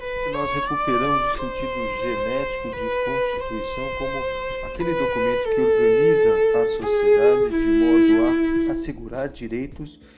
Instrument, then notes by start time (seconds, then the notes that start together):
viola
0.00 B4
0.33 C#5
0.66 D5
1.38 C5
2.72 B4
3.40 C5
4.79 B4
5.44 A4
6.82 G#4
7.50 E4